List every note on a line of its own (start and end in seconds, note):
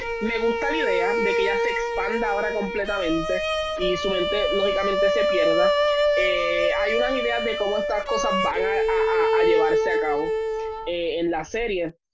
0.00 2.83 A#4
2.86 3.80 D#5
3.80 8.05 D5
8.06 8.53 C#5
8.53 10.89 A4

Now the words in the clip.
me gusta la idea de que ella se expanda ahora completamente y su mente lógicamente se pierda. Eh, hay unas ideas de cómo estas cosas van a, a, a llevarse a cabo eh, en la serie.